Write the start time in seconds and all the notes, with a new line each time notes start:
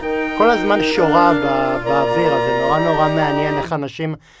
0.00 D#3 D#4 A#4 G5
0.95 D4 F5
1.41 F4
1.82 A#3 D5 A#5
2.73 D#4 G4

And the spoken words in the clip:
כל הזמן שורה בא, באוויר, אז זה נורא נורא מעניין איך אנשים